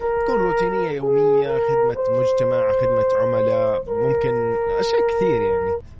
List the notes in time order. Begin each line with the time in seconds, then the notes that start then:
0.00 A#4
0.99 G#4
1.45 A#4
1.95 C5
3.87 A#4